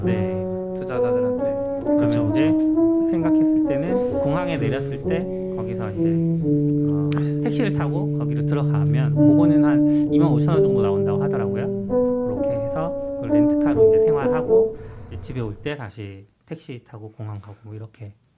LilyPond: \new Staff \with { instrumentName = "tuba" } { \time 4/4 \tempo 4 = 131 fis2 b4 cis'4 | d'4 dis'4 e'4 dis'4 | cis'8 b8 cis'4 cis4 fis4~ | fis4 e4 d2~ |
d1 | d'2 d4 g4~ | g2 b4 cis'4~ | cis'4 d'4 a4 b8 a8 | }